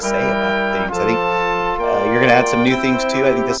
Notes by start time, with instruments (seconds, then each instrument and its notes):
0.00 bassoon G3, trombone E4, clarinet A#4, oboe G5
0.87 bassoon F3, trombone F4, clarinet A4, oboe A5
1.77 bassoon A#3, clarinet D5, oboe G5
2.67 bassoon C4, trombone E4, clarinet C5
3.12 clarinet G4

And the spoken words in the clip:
say about things. I think uh, you're going to add some new things too. I think this